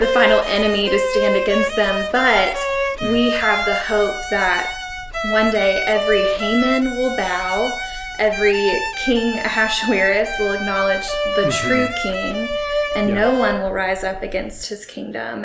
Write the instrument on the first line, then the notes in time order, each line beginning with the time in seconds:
violin
0.01 C5
0.41 D#5
0.85 C5
1.48 C#5
1.69 D#5
2.15 F5
2.54 C#5
2.98 D#5
3.40 F5
3.83 F#5
5.13 E5
5.54 F#5
5.94 D5
6.39 E5
6.81 F#5
8.31 G5
8.52 A5
8.93 G5
9.15 A5
10.24 G5
11.08 D5
11.50 E5
11.90 F5
12.13 E5
12.33 D5
13.21 C5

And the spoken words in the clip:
the final enemy to stand against them. But mm. we have the hope that one day every Haman will bow, every King Ahasuerus will acknowledge the mm-hmm. true king, and Yeah. no one will rise up against his kingdom.